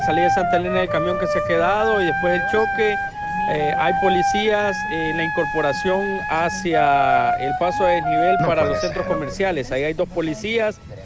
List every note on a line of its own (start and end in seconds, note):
0.00 0.39 G5
0.39 0.62 F5
0.63 0.85 D#5
0.86 1.76 D5
1.77 3.12 G5
3.12 3.57 G#5
3.58 4.43 G5
4.43 6.67 G#5
6.70 7.36 F5
7.36 7.59 F#5
7.60 8.03 G#5
8.03 8.48 F5
8.48 8.93 D#5
8.93 9.38 C#5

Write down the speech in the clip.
salida de Santa Elena del camión que se ha quedado y después del choque, eh, hay policías en la incorporación hacia el paso de desnivel No para los centros ser. comerciales. Ahí hay dos policías.